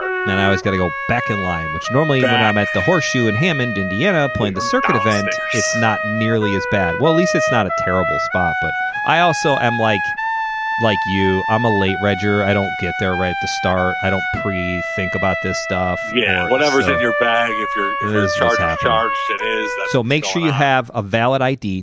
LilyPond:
\new Staff \with { instrumentName = "trumpet" } { \time 4/4 \tempo 4 = 96 fis'4 cis''2 dis''4~ | dis''2.~ dis''16 cis''8.~ | cis''16 dis''2 b'4 dis''8.~ | dis''16 e''4 fis''4 gis''4.~ gis''16~ |
gis''16 a''2~ a''8. fis''4~ | fis''4 g''4 fis''4 e''4~ | e''2 fis''4 d''4 | cis''4 d''4 cis''4 b'4 | }